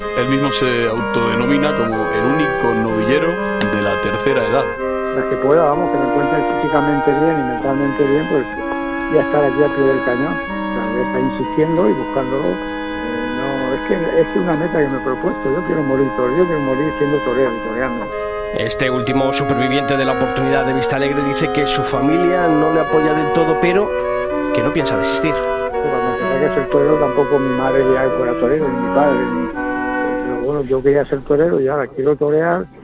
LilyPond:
<<
  \new Staff \with { instrumentName = "flute" } { \time 4/4 \tempo 4 = 63 dis''4 cis''8 dis''8 g''4 gis''4~ | gis''4 dis''4 f''4 g''4 | gis''2. ais''4~ | ais''4 gis''2.~ |
gis''2. dis''4 | f''4 fis''4 gis''8 fis''8 f''4 | fis''4 d''4 e''4 fis''8 e''8 | d''8 cis''8 d''4 cis''4 b'4 | }
  \new Staff \with { instrumentName = "oboe" } { \time 4/4 c''4 ais'8 c''8 cis''4 c''4~ | c''2 ais'2 | c''4 cis''2. | b'1 |
c''1 | cis''2 dis''4 cis''4~ | cis''4 b'16 cis''16 b'8 ais'8 b'8 cis''4 | b'2 ais'4 fis'4 | }
  \new Staff \with { instrumentName = "clarinet" } { \time 4/4 gis'4 ais'4 gis'8 g'8 gis'4~ | gis'4 g'4 f'4 dis'4~ | dis'4 e'2 dis'4~ | dis'1~ |
dis'2. gis'4~ | gis'4 ais'4 gis'2 | fis'2 g'4 fis'4~ | fis'4 g'8 e'8 cis'8 d'16 e'16 d'4 | }
  \new Staff \with { instrumentName = "bassoon" } { \time 4/4 gis4 g4 e4 f8 g8 | gis8 ais8 c'4 d'4 dis'4 | gis4 cis'2 g4 | gis1~ |
gis1 | cis'4 c'8 ais8 c'4 cis'8 b8 | ais4 b8 d'8 cis'8 b8 ais8 fis8 | b4 e4 fis4 b,4 | }
>>